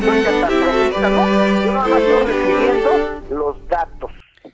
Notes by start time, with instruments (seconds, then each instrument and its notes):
0.00 cello A3, viola C4, violin A4 F#5
0.23 cello B3, viola D4
0.46 cello C4, viola E4, violin G4 E5
0.70 viola F#4, violin A4
0.90 cello G3, viola G4, violin B4 D5
1.81 cello A3, viola E4, violin A4 C5
2.06 viola D4
2.18 viola C4
2.25 cello B3, viola D4, violin G4 B4
2.51 cello C4
2.73 cello D4, violin A4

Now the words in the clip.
soy catastrofista, no. Yo nada más estoy refiriendo los datos